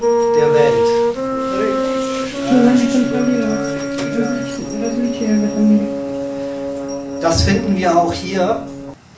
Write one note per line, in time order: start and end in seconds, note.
0.00 1.14 A#3
1.14 2.29 C4
2.31 4.60 C#4
4.60 8.93 C#3